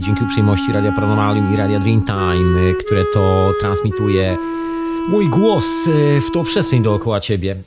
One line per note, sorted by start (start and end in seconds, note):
0.00 2.12 C#4
2.14 2.82 F#4
2.82 3.88 G#4
3.88 4.23 F#4
4.24 7.07 E4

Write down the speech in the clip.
dzięki uprzejmości Radia Paranormalium i Radia Dreamtime, e, które to transmituje mój głos e, w tą przestrzeń dookoła ciebie.